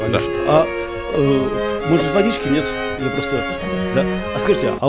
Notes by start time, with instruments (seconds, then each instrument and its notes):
0.00 cello C#4, viola F4, violin G#4 C#5
0.32 cello C4
0.60 cello A#3, violin A#4
0.88 violin C#5
1.19 cello G#3, viola G#4, violin D#5
1.52 violin C5
1.80 cello C#4, violin C#5 F5
2.37 cello C4, violin D#5 F#5
2.99 cello C#4, violin C#5 F5
3.57 cello F#3, viola A#4, violin D#5
4.17 cello G#3, viola G#4, violin C5
4.49 viola F#4